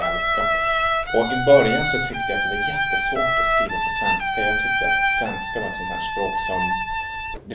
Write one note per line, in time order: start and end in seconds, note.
0.00 1.05 E5
1.06 2.11 F#5
2.13 3.15 G5
3.15 3.68 E5
3.68 4.20 A5
4.20 5.24 G5
5.24 7.35 A5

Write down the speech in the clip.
älska. Och i början så tyckte jag att det var jättesvårt att skriva på svenska. Jag tyckte att svenska var ett sånt här språk som det